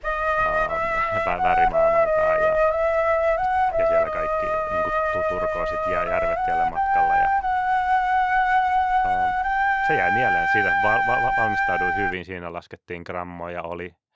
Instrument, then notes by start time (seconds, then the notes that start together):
flute
0.03 D#5
0.68 E5
1.36 F#5
1.72 E5
2.05 D#5
2.71 E5
3.37 F#5
3.71 E5
4.04 D#5
6.06 E5
6.36 F#5
6.74 G5
7.41 F#5
9.43 G5